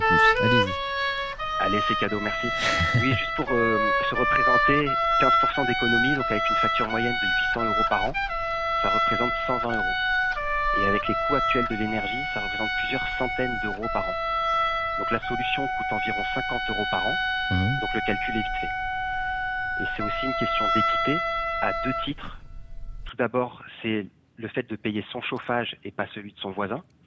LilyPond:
\new Staff \with { instrumentName = "oboe" } { \time 4/4 \tempo 4 = 87 a'8 b'8 cis''4 dis''4 e''4~ | e''4 cis''4 d''4 e''4 | fis''4 e''4 fis''4 e''8 fis''16 g''16 | e''2 fis''4 d''4 |
e''4 fis''2. | e''2 fis''2~ | fis''1~ | fis''4 e''2. | }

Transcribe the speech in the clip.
plus. Allez-y. Allez, c'est cadeau, merci. Oui, juste pour euh, se représenter, 15% d'économie, donc avec une facture moyenne de 800 euros par an, ça représente 120 euros. Et avec les coûts actuels de l'énergie, ça représente plusieurs centaines d'euros par an. Donc la solution coûte environ 50 euros par an, mmh. donc le calcul est vite fait. Et c'est aussi une question d'équité à deux titres. Tout d'abord, c'est le fait de payer son chauffage et pas celui de son voisin,